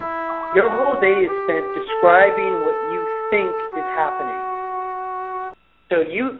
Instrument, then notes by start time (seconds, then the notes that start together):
trombone
0.00 E4
0.62 F#4
1.27 G4
1.87 A4
3.71 F#4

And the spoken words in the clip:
your whole day is spent describing what you think is happening. So, you,